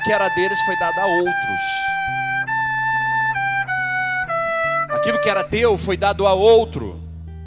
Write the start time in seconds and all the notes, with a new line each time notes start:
0.00 A5
1.25 G5
2.46 A5
3.34 G5
3.67 F#5
4.28 E5
4.88 D5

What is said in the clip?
que era deles foi dado a outros. Aquilo que era teu foi dado a outro.